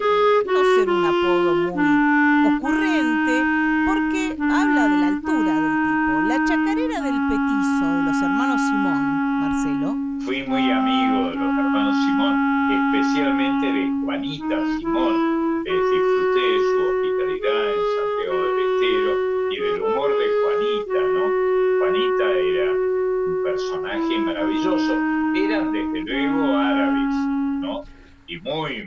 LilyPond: \new Staff \with { instrumentName = "clarinet" } { \time 4/4 \tempo 4 = 69 gis'8 fis'8 f'4 d'4 dis'4~ | dis'4 d'4 dis'2 | cis'1 | c'4 cis'2.~ |
cis'8 dis'8 e'4 fis'2 | gis'4 fis'4. gis'16 a'16 gis'4 | fis'2.~ fis'8 e'8 | dis'2 cis'2 | }